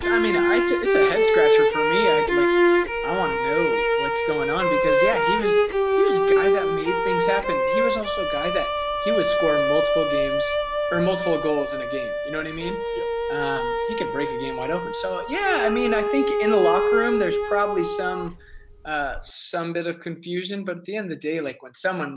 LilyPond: \new Staff \with { instrumentName = "violin" } { \time 4/4 \tempo 4 = 105 f'4. g'8 a'4 ais'4 | f'4 ais'2. | c''4 ais'8 gis'8 g'2 | ais'4 c''4 d''2~ |
d''1~ | d''2 ais'2~ | ais'2. gis'4~ | gis'1 | }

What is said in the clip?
I mean, I t- it's a head scratcher for me. I'd like, I want to know what's going on because yeah, he was he was a guy that made things happen. He was also a guy that he would score multiple games or multiple goals in a game. You know what I mean? Yep. Um, he could break a game wide open. So yeah, I mean, I think in the locker room, there's probably some uh, some bit of confusion, but at the end of the day, like when someone